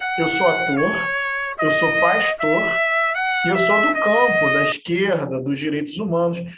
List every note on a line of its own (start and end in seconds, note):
0.00 0.76 F#5
0.76 1.55 C#5
1.58 2.36 D#5
2.39 3.14 E5
3.14 3.54 F#5
3.54 3.93 E5
3.94 4.72 D#5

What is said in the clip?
eu sou ator, eu sou pastor e eu sou do campo, da esquerda, dos direitos humanos,